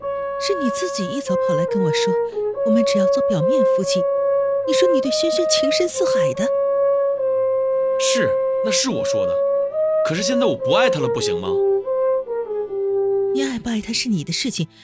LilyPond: \new Staff \with { instrumentName = "horn" } { \time 4/4 \tempo 4 = 142 cis''2. c''4 | ais'4. gis'8 cis''2 | c''4 cis''2 c''4 | dis''2 c''4 cis''4~ |
cis''4 c''2.~ | c''4 cis''2 dis''4 | cis''4 c''4 ais'8 gis'8 g'4 | c''4 ais'8 gis'8 g'2 | }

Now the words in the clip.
是你自己一早跑来跟我说，我们只要做表面夫妻。你说你对轩轩情深似海的。是，那是我说的。可是现在我不爱他了，不行吗？你爱不爱他是你的事情，